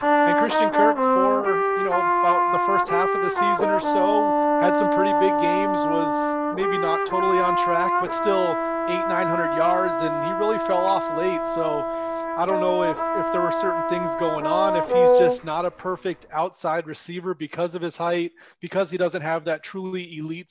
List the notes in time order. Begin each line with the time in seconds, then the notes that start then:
0.01 D4
0.49 D#4
0.72 D4
0.95 C4
1.45 G4
1.91 F4
2.88 G4
3.36 F4
3.61 D#4
3.82 D4
6.61 G4
7.09 F4
8.06 E4
12.48 D#4
12.96 E4
14.40 D#4
14.88 B3